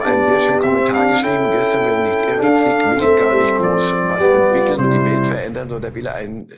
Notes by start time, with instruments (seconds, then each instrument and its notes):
0.00 tuba B3, trombone D4, horn G4, trumpet D5
0.62 tuba C4, trombone C4, trumpet E5
0.93 trombone D4, trumpet F5
1.20 tuba C#4, trombone E4, horn A4, trumpet G5
2.36 trombone D4, tuba D4
2.42 trumpet F5
2.98 tuba A3, trombone C4, trumpet E5
3.30 tuba G3
3.59 tuba F3, trumpet D5
4.16 tuba G3, trombone B3, horn G4
4.49 horn F4
4.77 tuba C3, trombone G3, horn E4, trumpet C5